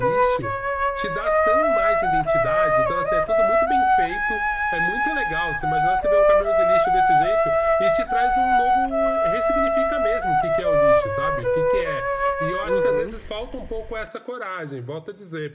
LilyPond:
\new Staff \with { instrumentName = "flute" } { \time 4/4 \tempo 4 = 147 b'4 cis''2 dis''4 | e''4 fis''8 e''8 dis''4 cis''8 dis''8 | e''4 fis''4 gis''2~ | gis''4.~ gis''16 fis''4 d''4 e''16~ |
e''8. fis''4 e''2 fis''16~ | fis''4.~ fis''16 e''2~ e''16~ | e''4 fis''8 e''8 d''4 cis''4 | b'4 cis''2 b'4 | }